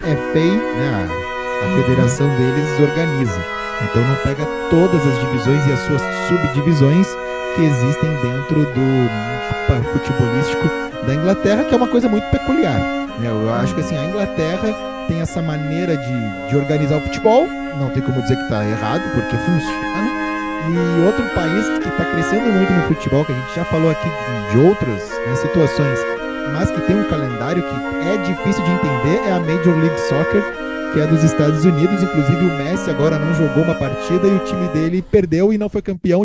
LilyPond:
<<
  \new Staff \with { instrumentName = "violin" } { \time 4/4 \tempo 4 = 55 b'4 dis''4 fis''4 e''4 | fis''4. e''8 dis''2 | f''4 fis''4 dis''4 f''4 | dis''2 f''2~ |
f''8 fis''8 gis''2 fis''4 | f''4 dis''2 cis''4 | dis''4 f''2 cis''4 | dis''4 f''4 dis''2 | }
  \new Staff \with { instrumentName = "trumpet" } { \time 4/4 fis'4 b'4 cis''4 b'4 | cis''4 ais'4 b'2~ | b'4 ais'4 gis'2~ | gis'1~ |
gis'2 c''4 ais'4 | gis'8 ais'8 c''2 ais'4~ | ais'8 gis'4 ais'8 c''4 ais'4~ | ais'8 gis'4. ais'4 gis'4 | }
  \new Staff \with { instrumentName = "cello" } { \time 4/4 dis'4 fis'2 gis'4 | cis'4 fis'2. | gis'4 cis'4 dis'4 cis'4 | c'2 cis'2~ |
cis'4 dis'2 cis'8 dis'8 | f'8 g'8 gis'2 f'4 | dis'4 cis'4 c'4 f'4 | dis'4 cis'2 c'4 | }
  \new Staff \with { instrumentName = "bassoon" } { \time 4/4 b,4 b4 ais4 gis4 | ais4 fis4 b2 | gis4 ais4 c'4 cis'4 | gis2 cis'4 cis4 |
cis'4 c'4 gis4 ais8 c'8 | cis'4 gis2 ais4 | c'4 cis'4 a4 ais4 | c'4 cis'4 g4 gis4 | }
>>